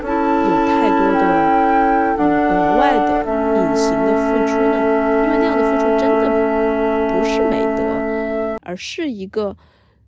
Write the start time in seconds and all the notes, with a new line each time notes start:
0.00 C#4 A4 A5
0.06 E4
1.12 G5
2.16 D4 F#5
3.24 A3 C#4 E5